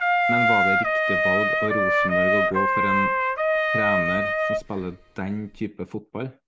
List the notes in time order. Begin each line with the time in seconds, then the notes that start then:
0.00 F5
0.84 D#5
1.69 D5
2.09 D#5
2.54 C5
3.36 D#5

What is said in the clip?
Men var det riktig valg av Rosenborg å gå for en trener som spiller den type fotball,